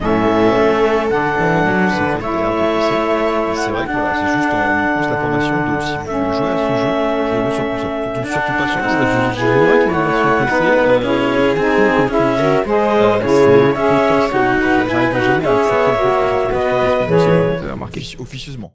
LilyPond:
<<
  \new Staff \with { instrumentName = "clarinet" } { \time 4/4 \tempo 4 = 109 e''2 fis''2 | e''2~ e''8 fis''16 g''16 fis''4~ | fis''2. e''4~ | e''2. fis''4~ |
fis''4 gis''4 fis''2 | cis''4 gis''4 e''4 dis''4 | cis''4 e''4 fis''4 gis''8 fis''8 | e''2 dis''4 cis''4 | }
  \new Staff \with { instrumentName = "viola" } { \time 4/4 a'2.~ a'8 b'8 | cis''2. a'4~ | a'1~ | a'1~ |
a'4 gis'4 cis''4 b'4 | gis'2~ gis'8 ais'8 c''4 | gis'4 cis''4. b'4. | cis''2 b'2 | }
  \new Staff \with { instrumentName = "saxophone" } { \time 4/4 cis'2 d'2 | e'2. d'4~ | d'2. cis'4~ | cis'2. d'4 |
dis'4 e'2 dis'4 | e'4 dis'4 e'8 fis'8 gis'4 | e'4 gis'4 fis'4 e'8 fis'8 | gis'4 fis'2 gis'4 | }
  \new Staff \with { instrumentName = "cello" } { \time 4/4 a,4 a4 d8 e8 fis8 d8 | a2. d'4~ | d'4 d2 a4~ | a2. d'4 |
c'4 b4 a4 b4 | cis'4 c'4 cis'4 gis4 | cis4 cis'4 dis'4 e'8 dis'8 | cis'8 b8 ais4 b4 e4 | }
>>